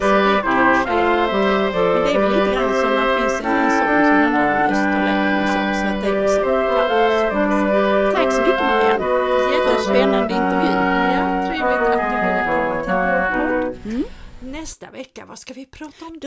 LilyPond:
<<
  \new Staff \with { instrumentName = "flute" } { \time 4/4 \tempo 4 = 140 d''4 c''4 f''4 e''4 | d''2 e''2 | g''2 fis''4 g''4~ | g''2 d''4 e''4 |
f''8 e''8 d''2 e''4 | fis''4 dis''2 e''4 | fis''2. dis''4~ | dis''4 cis''2 b'4 | }
  \new Staff \with { instrumentName = "oboe" } { \time 4/4 b'4 g'4 c''2~ | c''4 b'4 c''2 | a'2. b'4~ | b'2. c''4~ |
c''4. b'4. c''4~ | c''4 b'2. | ais'2. fis'4 | gis'2 fis'2 | }
  \new Staff \with { instrumentName = "clarinet" } { \time 4/4 g'4 e'4 f'4 g'4 | a'4 g'2. | e'4 d'2.~ | d'2 g'2 |
a'4 d'4 g'2 | a'4 fis'2 g'4 | cis'2. b4~ | b2 ais4 dis'4 | }
  \new Staff \with { instrumentName = "bassoon" } { \time 4/4 g4 c4 a4 g4 | f4 g4 c'2 | cis'4 d'4 d4 g4~ | g2. c'8 b8 |
a4 g2 c'4 | a4 b4. a8 g4 | fis2. b8 ais8 | gis8 fis8 e4 fis4 b,4 | }
>>